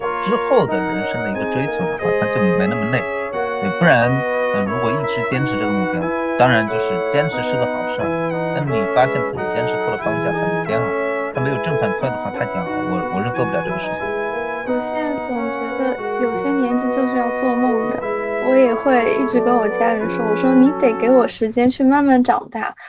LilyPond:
<<
  \new Staff \with { instrumentName = "trumpet" } { \time 4/4 \tempo 4 = 90 cis''4 fis''4 gis''4 dis''4 | e''4 fis''4 dis''4 cis''8 e''8 | fis''4 gis''4 fis''2 | gis''8 fis''8 e''4 fis''4 gis''4 |
e''4 gis''4 fis''2 | gis''2 fis''2~ | fis''4 dis''2 e''4 | cis''4 d''4 b'4 a'4 | }
  \new Staff \with { instrumentName = "horn" } { \time 4/4 ais'2 gis'8 ais'8 c''4 | cis''2 b'4 ais'4 | b'2 cis''4 b'4~ | b'4 cis''8 b'8 a'4 gis'4 |
cis''4 b'2.~ | b'2. cis''8 b'8 | ais'4 b'2. | a'2 gis'4 fis'4 | }
  \new Staff \with { instrumentName = "trombone" } { \time 4/4 f'4 dis'2 gis'4~ | gis'4 fis'2 e'4 | fis'4 e'2 dis'4 | e'8 dis'8 cis'4 dis'4 e'8 dis'8 |
cis'4 e'4 dis'8 e'8 fis'4~ | fis'8 e'16 dis'16 e'4 dis'4 cis'4 | fis'2. e'4~ | e'4 a8 b8 cis'2 | }
  \new Staff \with { instrumentName = "tuba" } { \time 4/4 ais4 dis'8 cis'8 c'8 ais8 gis4 | cis'4 ais4 b4 cis'4 | dis'4 e'4 a4 b4 | e4 a8 gis8 fis4 e4 |
a4 gis8 a8 b8 cis'8 dis'8 b8 | e8 fis8 gis8 ais8 b4 ais4 | gis8 fis8 b4. a8 gis4 | a8 gis8 fis4 f4 fis4 | }
>>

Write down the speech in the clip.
之后的人生的一个追求的话，他就没那么累。对，不然，呃，如果一直坚持这个目标，当然就是坚持是个好事儿，但你发现自己坚持错了方向，很煎熬。他没有正反馈的话，太煎熬了。我我是做不了这个事情。我现在总觉得有些年纪就是要做梦的，我也会一直跟我家人说，我说你得给我时间去慢慢长大，